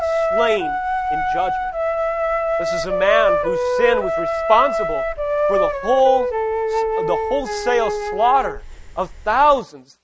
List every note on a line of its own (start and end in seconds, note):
0.00 0.57 E5
0.58 1.72 F#5
1.72 2.86 E5
2.88 3.43 D5
3.43 4.00 B4
4.00 5.15 E5
5.17 5.72 D5
5.72 6.01 C#5
6.03 6.31 B4
6.31 7.44 A4
7.44 8.58 G#4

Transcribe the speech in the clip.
slain in judgment. This is a man whose sin was responsible for the whole the wholesale slaughter of thousands,